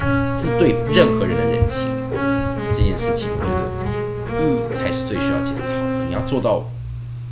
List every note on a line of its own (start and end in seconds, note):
0.00 0.42 C#4
0.44 0.86 A#3
0.87 1.29 A3
1.29 1.69 A#3
1.69 2.12 C4
2.15 2.56 C#4
2.56 2.98 G#3
2.98 3.20 A#3
3.20 3.41 G#3
3.43 3.84 F#3
3.84 4.27 G#3
4.28 4.71 A#3
4.74 5.13 C4
5.13 5.56 C#4
5.59 6.42 C4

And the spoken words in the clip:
自对任何人的人情这件事情，我觉得，嗯，才是最需要检讨的。你要做到